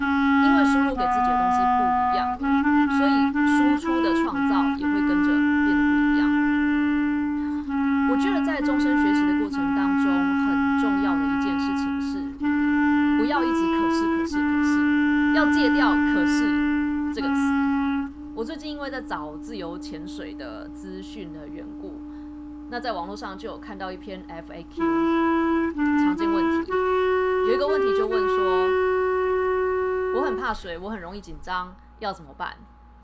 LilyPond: \new Staff \with { instrumentName = "clarinet" } { \time 4/4 \tempo 4 = 63 cis'4 b4. cis'16 d'16 cis'8 d'8 | e'8 cis'8 d'2. | cis'4 d'4 cis'2~ | cis'4 d'4 e'4 d'4~ |
d'2 cis'4 d'4~ | d'1~ | d'2 e'4 d'8 e'8 | fis'4 g'8 fis'2~ fis'8 | }